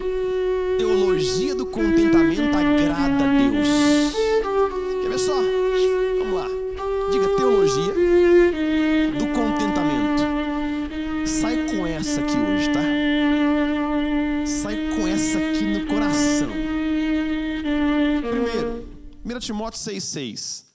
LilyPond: \new Staff \with { instrumentName = "viola" } { \time 4/4 \tempo 4 = 102 fis'2. e'4 | d'4 cis'4 d'4 a'8 g'8 | fis'2.~ fis'8 g'8~ | g'4. f'4 dis'4 d'8~ |
d'2~ d'8 dis'4.~ | dis'8 d'2.~ d'8~ | d'4 dis'2 d'4 | dis'2 d'4 ais4 | }